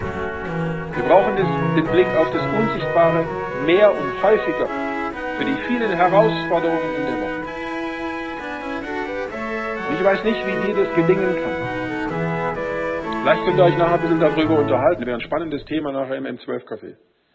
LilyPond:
<<
  \new Staff \with { instrumentName = "trumpet" } { \time 4/4 \tempo 4 = 129 fis'2 b'4 cis''4 | dis''4 e''4 dis''4 cis''4~ | cis''4 dis''4 e''4 fis''4 | gis''2 fis''2 |
gis''2. fis''4 | e''4 fis''4 dis''4 e''4 | fis''2 e''4 d''4 | cis''4 b'2 a'4 | }
  \new Staff \with { instrumentName = "flute" } { \time 4/4 cis'2 fis'4 gis'8 ais'8 | b'4. ais'8 b'4 ais'8 b'8 | cis''4. b'8 gis'4 b'4~ | b'1~ |
b'2. a'8 b'8 | cis''2 b'2~ | b'4. a'8 gis'4 b'4 | a'2 gis'4 e'4 | }
  \new Staff \with { instrumentName = "cello" } { \time 4/4 a4 ais4 b4 e4 | fis8 fis'8 e'4 fis'2~ | fis'2 e'4 dis'4 | e'2 dis'2 |
e'2 d'8 e'8 fis'8 g'8 | a'2 fis'4 e'4~ | e'4 dis'4 b4 e'4~ | e'4 fis'4 e'8 d'8 cis'4 | }
  \new Staff \with { instrumentName = "double bass" } { \time 4/4 fis4 e4 dis4 cis4 | b,4 cis4 dis8 e8 fis8 gis8 | ais8 fis8 b4 cis'4 b8 a8 | gis8 fis8 e4 b2 |
e'2 b8 cis'8 d'4 | a4 fis4 b8 a8 gis8 e8 | b4 b,4 e4 gis4 | a4 d4 e4 a,4 | }
>>